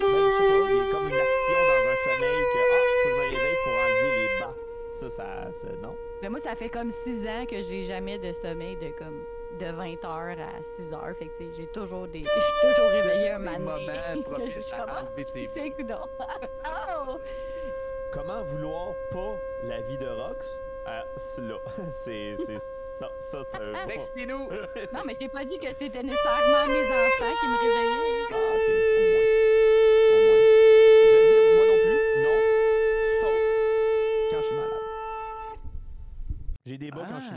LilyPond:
\new Staff \with { instrumentName = "violin" } { \time 4/4 \tempo 4 = 54 g'4 c''4 b'4 c''4 | ais'1~ | ais'2. d''4 | c''1~ |
c''1~ | c''2.~ c''8 d''8 | c''8 ais'4 a'2~ a'8~ | a'1 | }